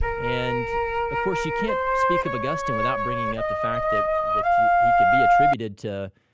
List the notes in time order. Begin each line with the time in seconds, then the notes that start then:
0.02 A#4
1.67 C5
2.24 C#5
3.36 D#5
4.43 F5